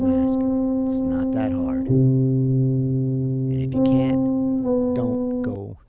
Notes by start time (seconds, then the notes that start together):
0.00 C4
1.88 C3
3.73 C4
4.63 B3